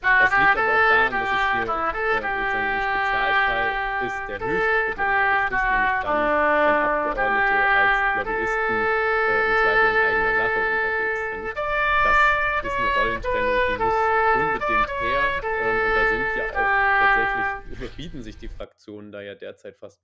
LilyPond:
\new Staff \with { instrumentName = "oboe" } { \time 4/4 \tempo 4 = 109 fis'8 g'8 a'4 g'4 e'8 a'8 | g'1 | a'4 g'4 fis'4 d'4~ | d'4 g'2 a'4~ |
a'1~ | a'4 d''2 cis''4 | b'4 a'4. d''8 cis''4 | a'2 g'2 | }